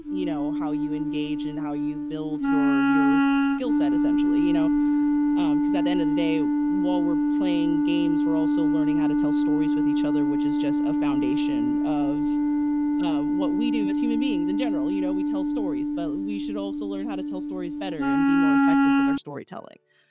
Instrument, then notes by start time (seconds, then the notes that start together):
clarinet
0.00 D4
2.39 C#4
3.61 D4
17.98 C#4